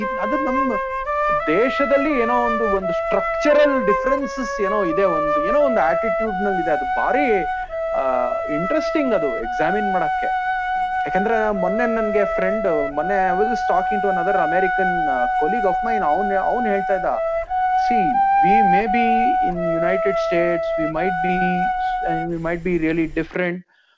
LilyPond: \new Staff \with { instrumentName = "flute" } { \time 4/4 \tempo 4 = 86 c''4. d''8 e''4 d''4 | e''4 c''4 cis''4 d''4 | e''4 fis''2 e''4~ | e''4. fis''2~ fis''8~ |
fis''8 e''2 fis''4.~ | fis''1~ | fis''8 e''8 fis''4 g''4 fis''4 | e''2 fis''2 | }